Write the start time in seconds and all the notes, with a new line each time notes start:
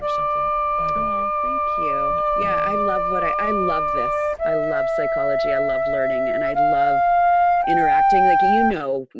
0.00 D5
4.38 E5
6.54 F5
7.62 G5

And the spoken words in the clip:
or something. By the way, Oh, thank you. But- Yeah, I love what I I love this. I love psychology. I love learning and I love interacting like you know